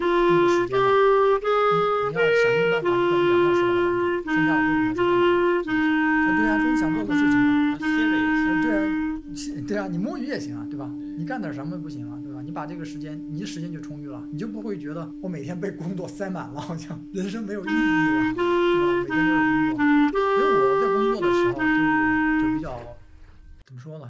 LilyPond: \new Staff \with { instrumentName = "clarinet" } { \time 4/4 \tempo 4 = 85 f'4 g'4 gis'4 ais'4 | f'2 dis'4 f'4 | dis'2 d'4 dis'4~ | dis'4 d'2.~ |
d'1~ | d'1~ | d'4 dis'4 f'4 dis'4 | d'8 g'4. f'8 dis'4. | }